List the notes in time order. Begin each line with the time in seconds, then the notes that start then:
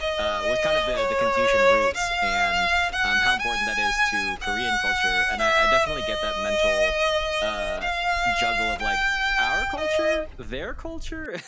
0.00 D#5
0.96 C#5
1.94 F5
2.92 F#5
3.39 G#5
4.41 F#5
5.38 E5
5.85 D#5
7.81 F5
8.79 G5
9.76 D#5